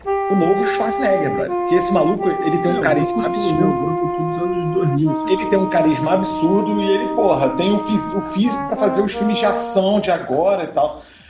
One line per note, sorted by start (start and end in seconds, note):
0.04 1.44 G4
1.44 2.16 F4
2.16 2.84 G4
2.84 4.98 F4
5.01 8.40 D#4
8.40 8.72 C#4
8.72 9.08 C4
9.09 9.81 A#3